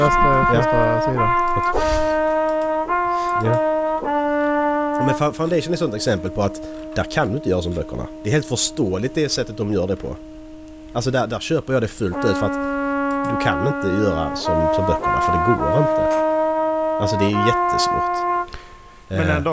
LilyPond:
\new Staff \with { instrumentName = "trombone" } { \time 4/4 \tempo 4 = 104 f'4 dis'4 f'4 dis'4~ | dis'4 f'4 dis'4 d'4~ | d'4 dis'2.~ | dis'1~ |
dis'1~ | dis'4 cis'2.~ | cis'4 dis'4 f'4 dis'4~ | dis'2 f'2 | }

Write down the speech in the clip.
läste Ja. första sidan. Ja. Men Foundation är ett sånt exempel på att där kan du inte göra som böckerna. Det är helt förståeligt det sättet de gör det på. Alltså där, där köper jag det fullt ut för att du kan inte göra som, som böckerna för det går inte. Alltså det är ju jättesvårt. Men Eh, ändå